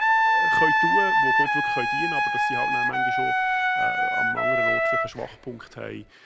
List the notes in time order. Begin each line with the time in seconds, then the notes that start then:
0.00 A5
1.45 G#5
2.92 F#5
4.36 E5